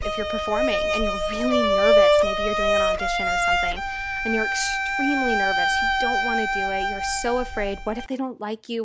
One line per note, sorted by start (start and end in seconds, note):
0.02 1.51 D#5
1.51 2.22 D5
2.22 2.97 D#5
2.99 3.74 F5
3.75 8.06 G5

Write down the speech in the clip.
if you're performing and you're really nervous, maybe you're doing an audition or something, and you're extremely nervous, you don't want to do it, you're so afraid. What if they don't like you?